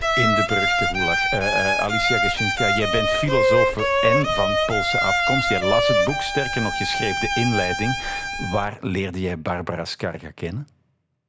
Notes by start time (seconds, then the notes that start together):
0.01 E5
0.48 F5
0.94 G5
1.40 G#5
1.89 F5
2.37 G5
2.57 F5
2.80 D#5
3.27 C5
3.79 C#5
4.24 D#5
4.70 F5
5.61 D5
6.08 G5